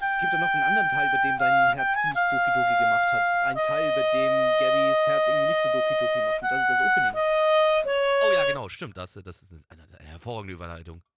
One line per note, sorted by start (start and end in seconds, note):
0.00 1.38 G5
1.38 1.74 F5
1.77 1.94 G5
1.95 2.13 G#5
2.14 3.54 F5
3.54 6.40 D#5
6.41 7.13 F#5
7.13 7.84 D#5
7.84 8.56 C#5